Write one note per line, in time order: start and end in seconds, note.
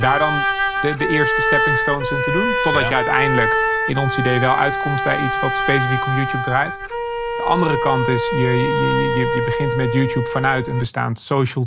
0.00 0.96 G4
0.98 1.97 A4
1.99 2.92 B4
2.92 3.91 A4
3.93 6.89 G4
6.90 10.83 A#4